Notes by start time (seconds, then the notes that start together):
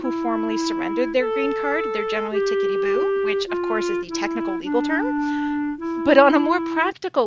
0.00 E4
1.17 A4
2.31 G4
3.46 F4
4.07 E4
4.62 D4
5.77 E4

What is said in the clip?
who formally surrendered their green card, they're generally tickety boo, which, of course, is the technical legal term. But on a more practical